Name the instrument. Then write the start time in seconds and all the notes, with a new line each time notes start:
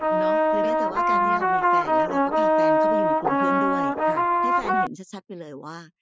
trombone
0.00 D#4
0.95 F4
1.41 F#4
1.62 F4
1.86 D#4
2.09 C#4
2.31 D#4
3.28 C#4
3.98 D#4
4.16 F4
4.67 F#4